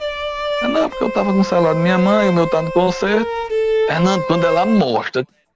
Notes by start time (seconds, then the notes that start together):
0.00 D5
0.91 C5
3.06 A#4
3.50 A4
3.95 C5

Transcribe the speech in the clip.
É, não, porque eu tava com o celular da minha mãe, o meu tá no concerto. Fernando, quando ela mostra